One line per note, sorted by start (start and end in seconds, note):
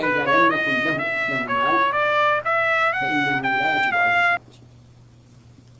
0.01 0.25 B4
0.26 0.50 C#5
0.50 0.98 D#5
0.98 1.47 E5
1.47 1.92 C#5
1.92 2.41 D5
2.44 2.93 E5
2.93 3.41 F#5
3.43 3.92 G5
3.92 4.37 F5